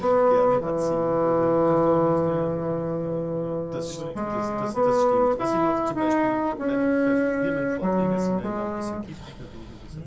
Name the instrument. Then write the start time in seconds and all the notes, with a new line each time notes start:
bassoon
0.00 B3
0.60 E3
4.14 G#3
4.73 B3
5.38 E4
5.94 D#4
6.58 C#4
7.81 F#3
8.42 G#3